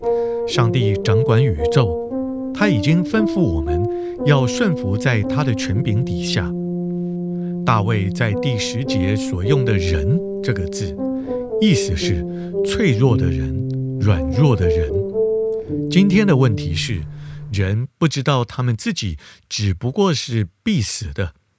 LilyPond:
\new Staff \with { instrumentName = "tuba" } { \time 4/4 \tempo 4 = 115 ais4 f8 g8 a4 ais4 | c'4 d'4 e'4 f'4 | b2 c'4 f4~ | f1 |
b4 c'4 g2~ | g4 c'8 b8 a8 g8 f4 | g4 c2 c'8 b8 | a8 g8 a4 d2 | }